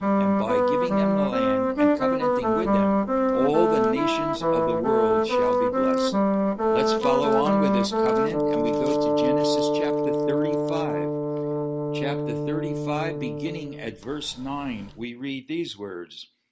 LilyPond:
\new Staff \with { instrumentName = "bassoon" } { \time 4/4 \tempo 4 = 137 g4 b4 g4 c'4 | d'8 c'8 b8 a8 g4 c'4 | a4 e'4 e4 a4 | b4 c'4 g4 a4 |
b8 a8 g4 a4 d4~ | d1~ | d1~ | d1 | }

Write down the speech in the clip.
and by giving them the land and covenanting with them, all the nations of the world shall be blessed. Let's follow on with this covenant, and we go to Genesis chapter 35 chapter 35, beginning at verse 9, we read these words